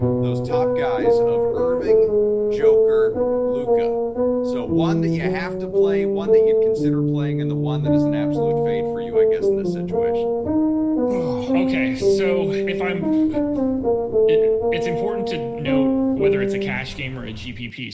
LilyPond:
\new Staff \with { instrumentName = "tuba" } { \time 4/4 \tempo 4 = 115 b,4 b4 ais4 b8 a8 | gis4 a4 b4 ais4 | b4 e4 fis4 g4 | a4 d2 d'4 |
ais4. a8 g8 f8 ais4 | dis'4 b4 c'4 g4~ | g4 dis'8 d'8 c'8 ais8 a4 | ais2 c'4 g4 | }